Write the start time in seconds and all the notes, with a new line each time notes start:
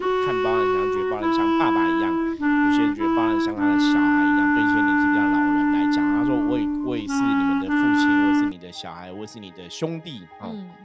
0.00 F#4
1.19 E4
2.37 D4
2.96 E4
3.54 D4
7.05 C#4
7.65 D4